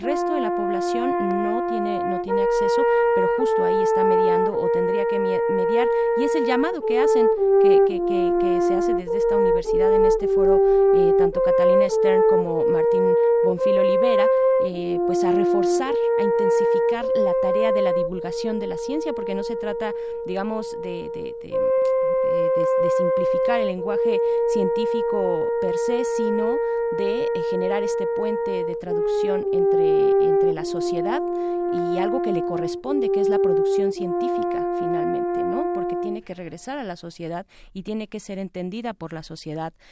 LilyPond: \new Staff \with { instrumentName = "horn" } { \time 4/4 \tempo 4 = 53 f'2 ais'4 a'4 | ais'2 a'8 g'8 f'4 | ais'8 a'8 g'4 c''8 a'8 ais'4 | c''4 f'4 ais'4 c''4 |
ais'2. c''4~ | c''4 ais'2.~ | ais'4. gis'8 g'4 f'4~ | f'4 g'4 f'2 | }